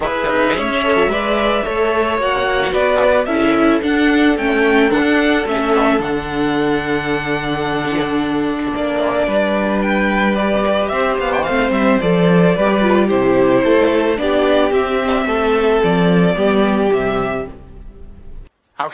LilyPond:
<<
  \new Staff \with { instrumentName = "violin" } { \time 4/4 \tempo 4 = 110 e''1 | fis''4 d''4 e''4 fis''4 | g''4 fis''4 e''4 fis''4~ | fis''1 |
d''2 g''4 d''4 | e''8 f''16 g''16 f''8 e''8 d''2 | c''2 d''4 e''4~ | e''4 d''2 e''4 | }
  \new Staff \with { instrumentName = "violin" } { \time 4/4 b'4 cis''4 d''4 cis''4~ | cis''4 b'4 a'2~ | a'1~ | a'1~ |
a'4 b'2. | c''2. b'4 | g'4 a'4 g'2 | a'2 g'2 | }
  \new Staff \with { instrumentName = "viola" } { \time 4/4 gis'4. a'8 b'4 a'4 | fis'2 e'4 d'4 | cis'4 d'4 cis'4 d'4~ | d'1~ |
d'2. g'4~ | g'4 c'4 a'4 g'8 f'8 | e'2 d'4 c'4~ | c'2 b4 g4 | }
  \new Staff \with { instrumentName = "cello" } { \time 4/4 e'8 dis'8 cis'4 gis4 a4 | ais4 b4 cis'4 d'4 | a4 d'4 a4 d4~ | d1 |
ais4 g2. | c'8 b8 a8 g8 f4 g4 | c4 a4 b4 c'4 | a4 f4 g4 c4 | }
>>